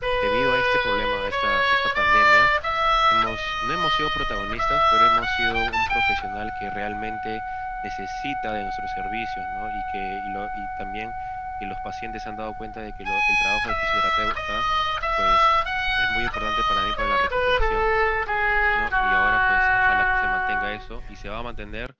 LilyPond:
\new Staff \with { instrumentName = "oboe" } { \time 4/4 \tempo 4 = 92 b'2 cis''4 d''4 | e''4 dis''2 e''4 | fis''8 g''16 a''16 g''8 fis''2~ fis''8~ | fis''1~ |
fis''1 | gis''4 e''4 dis''4 e''4 | fis''4 dis''4 cis''8 b'8 a'4 | gis'4 fis'2. | }